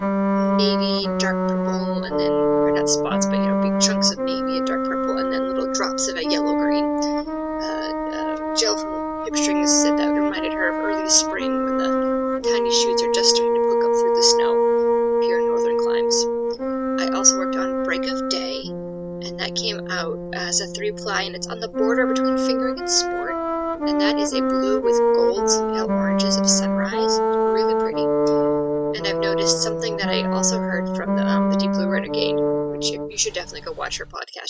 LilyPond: \new Staff \with { instrumentName = "bassoon" } { \time 4/4 \tempo 4 = 58 g4 fis4 d4 g4 | c'2 d'4 dis'4~ | dis'4 d'4 dis'4 c'4 | ais1 |
c'2 f2~ | f4 c'4 f'8 e'8 d'8 c'8 | ais8 a8 g4 a4 d4 | e4 fis4 g4 d4 | }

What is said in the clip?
navy, dark purple, and then, or not spots, but you know, big chunks of navy and dark purple, and then little drops of a yellow green. Uh, uh, Jill from Hipstrings said that reminded her of early spring when the tiny shoots are just starting to poke up through the snow up here in northern climes. I also worked on Break of Day, and that came out as a three ply, and it's on the border between fingering and sport and that is a blue with golds and pale oranges of sunrise. It's really pretty. And I've noticed something that I also heard from the um, the Deep Blue Renegade, which you should definitely go watch her podcast.